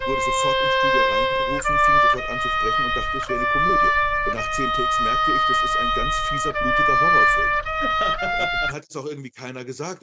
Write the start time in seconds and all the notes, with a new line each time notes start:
0.00 C5
1.64 D5
2.17 D#5
3.27 D5
4.36 D#5
6.54 D5
7.64 D#5
8.17 F5